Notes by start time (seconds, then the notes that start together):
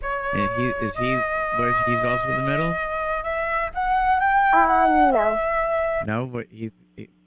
0.02 C#5
0.95 D#5
3.23 E5
3.74 F#5
4.20 G5
4.66 F#5
5.11 E5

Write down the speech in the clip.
And he is he where's he's also the middle? Um, no. No, but he's he,